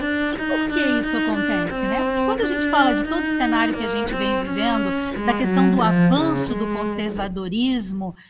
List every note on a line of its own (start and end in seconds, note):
0.00 0.34 D4
0.38 0.70 D#4
0.70 1.03 D4
1.03 1.33 D#4
1.33 1.67 D4
1.70 2.38 C4
2.40 3.05 D4
3.05 3.73 D#4
3.73 4.07 A#3
4.12 4.45 C4
4.45 5.14 C#4
5.16 5.43 G#3
5.43 5.77 F#3
5.82 6.16 F3
6.16 6.47 C#3
6.47 7.15 G#3